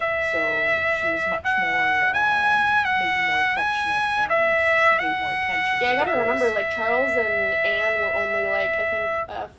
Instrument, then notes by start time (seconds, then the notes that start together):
trumpet
0.00 E5
1.43 F#5
2.13 G#5
2.84 F#5
3.56 G#5
4.29 E5
4.98 F#5
6.06 E5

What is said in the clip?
so she was much more, um, maybe more affectionate and gave more attention. Yeah, to I gotta remember, like, Charles and Anne were only, like, I think, uh,